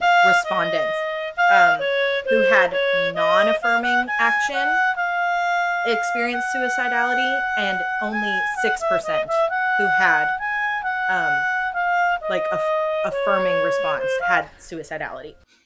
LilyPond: \new Staff \with { instrumentName = "clarinet" } { \time 4/4 \tempo 4 = 133 f''4 dis''2 f''4 | cis''4 c''4 cis''4 dis''4 | f''8 fis''8 gis''4 fis''4 f''4~ | f''2 fis''2~ |
fis''2 gis''4 fis''8 e''8 | dis''8 e''8 fis''2 gis''4 | fis''2 f''4 dis''4~ | dis''4 cis''2 c''8 f''8 | }